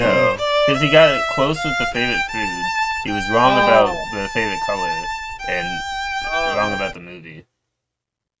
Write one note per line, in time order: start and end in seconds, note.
0.00 0.37 C5
0.38 0.74 D5
0.74 1.51 E5
1.55 1.93 F5
1.94 2.28 G5
2.28 3.05 A5
3.07 3.84 G5
3.86 5.38 A5
5.38 6.92 G5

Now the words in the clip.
No, because he got close with the favorite food. He was wrong Oh. about the favorite color and Oh. wrong about the movie.